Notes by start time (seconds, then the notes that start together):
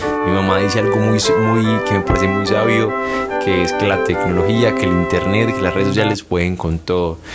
0.00 D4 F#4 A4 D5
0.42 B3 B4
0.81 G3 G4
1.22 A3 E4 A4 C5
1.44 F4
1.63 B3 E4 G4 D5
1.83 D4
2.03 C4 E5
2.45 G3 B3 D5
2.86 C4 E5
3.28 B3 D4 G5
3.47 C4
3.71 D4
3.90 A3 C4
4.11 B3 D4 F5
4.32 G3 B3 E5
4.53 C4
5.77 C3
5.96 D4 F5